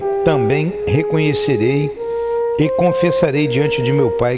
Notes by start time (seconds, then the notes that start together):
0.00 G4
0.68 G#4
1.96 A#4
2.62 C5
3.31 A#4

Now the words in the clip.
também reconhecerei e confessarei diante de meu Pai